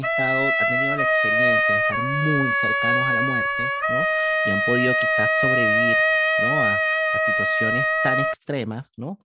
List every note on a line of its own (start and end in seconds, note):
0.03 0.97 E5
0.97 1.91 D#5
1.91 3.81 C#5
3.81 8.34 D#5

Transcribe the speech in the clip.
estado, han tenido la experiencia de estar muy cercanos a la muerte, ¿no? Y han podido quizás sobrevivir ¿no? A, situaciones tan extremas, ¿no?